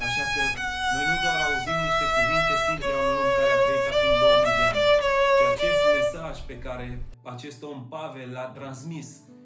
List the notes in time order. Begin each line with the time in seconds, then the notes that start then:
0.00 G#5
0.56 F#5
1.66 E5
2.81 C#5
3.91 D5
4.45 E5
4.73 D5
5.01 C#5
5.58 D5